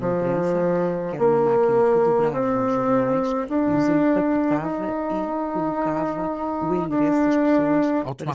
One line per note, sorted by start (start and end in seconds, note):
0.00 1.15 F3
1.18 2.31 A#3
2.31 3.47 C4
3.48 4.61 D4
4.61 6.89 D#4
6.89 8.04 D4